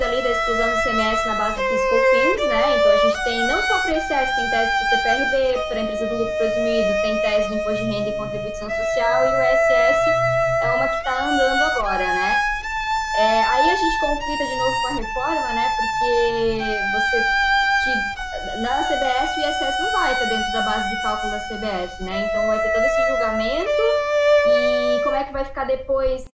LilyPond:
\new Staff \with { instrumentName = "violin" } { \time 4/4 \tempo 4 = 76 e''2 c''4 d''4 | fis''4 g''2 dis''4~ | dis''2. e''4~ | e''2 fis''4 gis''4 |
a''2 ais''4 a''4~ | a''4 g''2 fis''4~ | fis''1 | e''2 d''2 | }